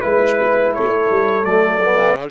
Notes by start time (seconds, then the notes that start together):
0.00 G#3 E4 B4
0.73 A3 A4 C#5
1.10 G3
1.43 F#3 A3 D5
1.83 B3